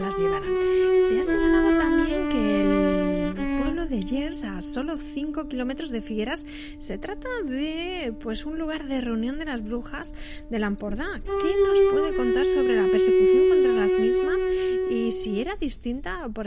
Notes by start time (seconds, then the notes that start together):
0.00 G4
0.44 F#4
1.26 E4
2.09 D4
3.37 C#4
3.73 D4
11.26 G4
12.10 F#4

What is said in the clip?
las llevaron. Se ha señalado también que el pueblo de Yers, a solo 5 kilómetros de Figueras, se trata de pues un lugar de reunión de las brujas de Lampordá. ¿Qué nos puede contar sobre la persecución contra las mismas y si era distinta, por